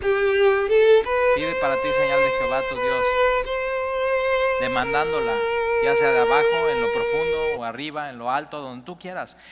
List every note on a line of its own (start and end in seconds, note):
0.02 0.68 G4
0.68 1.03 A4
1.04 1.38 B4
1.38 2.74 C5
2.74 3.43 B4
3.45 4.82 C5
4.82 7.57 A#4